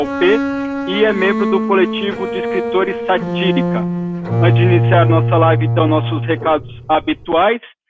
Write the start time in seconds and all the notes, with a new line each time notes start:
0.00 C#4
1.06 A3
2.13 A#3
3.19 F3
4.28 A#2